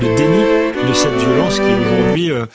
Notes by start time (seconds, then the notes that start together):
0.00 A3 E4 A4 C5
0.74 B3 D4 F#4 D5
1.09 A3 C4
1.44 G3 B3 G4
1.82 F#3 A4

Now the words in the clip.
de déni de cette violence qui aujourd'hui